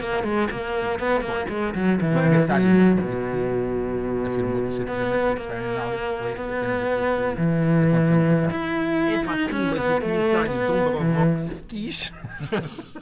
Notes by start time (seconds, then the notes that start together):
0.00 A#3
0.23 G#3
0.50 A#3
0.99 B3
1.20 A#3
1.49 G#3
1.74 F#3
2.01 E3
2.48 F#3
3.00 B2
4.87 B3
5.37 A#3
6.36 B3
7.37 E3
8.50 E4
9.25 D#4
9.51 C#4
9.76 B3
10.01 A3
10.46 B3
10.98 E3